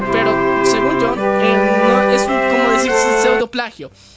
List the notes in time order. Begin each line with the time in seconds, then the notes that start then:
0.00 C3 E4 G4 C5
1.15 G3 G4 B4 D5
2.26 C4 C5 E5
2.86 A3 A4 F#5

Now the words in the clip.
Pero según yo, eh, no es un, como decir pseudo plagio.